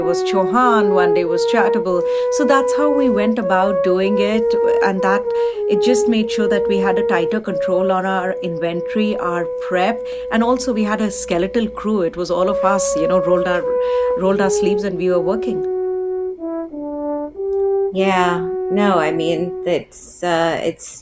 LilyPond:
\new Staff \with { instrumentName = "horn" } { \time 4/4 \tempo 4 = 97 fis'4 gis'4 ais'4 b'4~ | b'4. cis''4 b'8 ais'4 | b'8 ais'8 gis'4 ais'2 | cis''4 b'2.~ |
b'1 | cis''2 b'4 gis'4 | fis'2~ fis'8 e'8 d'4 | g'4 fis'2. | }